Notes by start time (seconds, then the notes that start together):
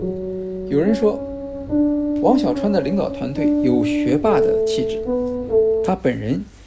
0.00 F#3
0.84 C#4
1.69 D4
2.53 C#4
3.35 D4
4.24 A3
5.06 B3
5.49 A3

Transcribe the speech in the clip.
有人说，王小川的领导团队有学霸的气质，他本人